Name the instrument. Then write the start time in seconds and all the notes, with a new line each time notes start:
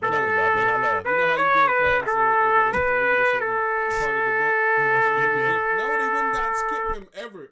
trumpet
0.02 A4
1.04 B4
1.36 C#5
1.67 B4
2.06 A4
2.72 B4
3.40 A4